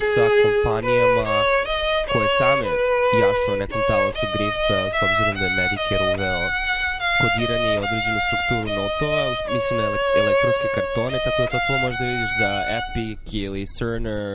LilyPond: \new Staff \with { instrumentName = "violin" } { \time 4/4 \tempo 4 = 146 gis'2 b'4 cis''4 | dis''4 cis''4. b'4.~ | b'4 cis''4 dis''2 | e''4 fis''4 dis''4 fis''4~ |
fis''4 f''4 dis''4 f''4~ | f''4 dis''2 cis''4~ | cis''2. dis''4 | f''4 fis''2. | }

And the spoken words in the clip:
sa kompanijama koje same jašao nekom talasu grifta s obzirom da je Medicare uveo kodiranje i određenu strukturu notova, mislim na elekt elektronske kartone, tako da totalno možda vidiš da Epic ili Cerner